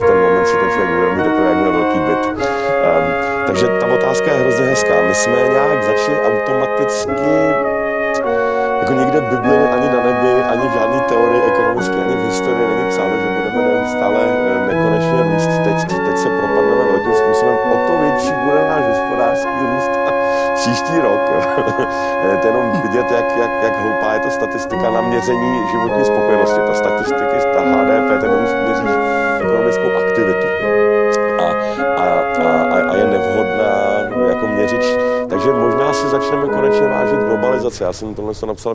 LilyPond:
<<
  \new Staff \with { instrumentName = "trumpet" } { \time 4/4 \tempo 4 = 51 cis''4 fis''4 f''4 dis''4~ | dis''2 e''8 dis''8 fis''4 | gis''2 fis''2~ | fis''8 gis''4 a''2 gis''8~ |
gis''1~ | gis''4 ais''4 gis''8 fis''8 f''4 | fis''8 f''8 dis''2 f''4 | fis''4 dis''4 cis''4 b'4 | }
  \new Staff \with { instrumentName = "horn" } { \time 4/4 ais'4. c''8 cis''2 | c''2 cis''2 | dis''4 cis''8 b'8 ais'4. b'8~ | b'4. a'8 b'8 cis''4.~ |
cis''1~ | cis''2 c''4 cis''4~ | cis''2 c''4 cis''4~ | cis''4 b'4 gis'2 | }
  \new Staff \with { instrumentName = "trombone" } { \time 4/4 f'4 fis'4 gis'4 ais'4 | gis'2. fis'4~ | fis'4 f'4 cis'4. dis'8~ | dis'8 e'8 dis'8 cis'4 fis'4.~ |
fis'8 f'2.~ f'8~ | f'4 fis'8 f'8 dis'4 gis'4 | cis'4 ais'4 gis'2 | fis'2 e'4 dis'4 | }
  \new Staff \with { instrumentName = "tuba" } { \time 4/4 ais4 dis'4 cis'4 fis4 | gis2 cis'4 ais4 | b4 cis'4 fis4. b8~ | b8 e4 fis8 gis8 a8 b8 cis'8~ |
cis'1~ | cis'4 fis4 gis4 cis'8 c'8 | ais8 gis8 fis4 gis4 cis'8 b8 | ais4 b4 cis'4 gis4 | }
>>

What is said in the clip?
v ten moment si ten člověk uvědomí teprve, jak měl velký byt. Um, takže ta otázka je hrozně hezká. My jsme nějak začali automaticky jako nikde v Bibli, ani na nebi, ani v žádné teorii ekonomické, ani v historii není psáno, že budeme neustále eh, nekonečně růst. Teď, teď se propadneme velkým způsobem. O to větší bude náš hospodářský růst příští rok. Jo. je to jenom vidět, jak, jak, jak hloupá je to statistika na měření životní spokojenosti. Ta statistiky, ta HDP, ten růst měří ekonomickou aktivitu a, a, a, a je nevhodná jako měřič. Takže možná si začneme konečně vážit globalizace. Já jsem tohle napsal